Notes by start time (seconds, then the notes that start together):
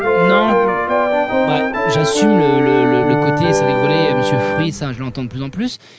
0.00 A3 F4 C5 F5
0.46 A#3 A#4 G5
0.67 D5
0.87 B3 D5 G5
1.11 D4
1.28 C4 D#4 C5
1.49 A#4
1.70 C#4 E4 A4 A5
1.93 G5
2.12 D4 F#5
3.00 D3
3.40 G3 B4 G5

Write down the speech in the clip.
Non, bah, j'assume le, le, côté c'est rigolé, Monsieur Fruit, ça je l'entends de plus en plus